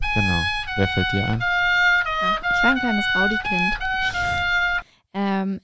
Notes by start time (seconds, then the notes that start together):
0.02 G#5
0.66 F#5
1.39 F5
2.04 D#5
2.42 F5
2.75 F#5
3.44 G#5
3.79 F#5
4.13 F5